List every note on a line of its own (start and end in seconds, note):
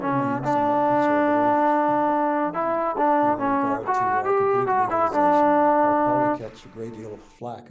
0.00 0.43 C#4
0.43 2.53 D4
2.53 2.96 E4
2.97 3.38 D4
3.38 3.80 C#4
3.86 4.24 F#4
4.24 4.66 G4
4.66 4.87 F#4
4.90 5.11 E4
5.11 6.39 D4